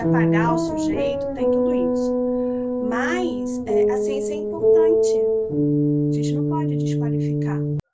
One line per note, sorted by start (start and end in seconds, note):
0.01 0.46 E3
0.46 0.68 E4
0.68 0.91 D#4
0.95 1.37 C#4
1.37 3.66 B3
3.66 4.58 G#3
4.60 5.49 A3
5.49 7.78 D3